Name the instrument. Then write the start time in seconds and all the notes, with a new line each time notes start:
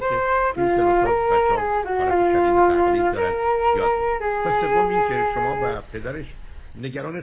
flute
0.00 C5
0.56 F4
1.05 A#4
1.56 G#4
1.84 F#4
2.09 F4
3.16 A#4
4.20 G#4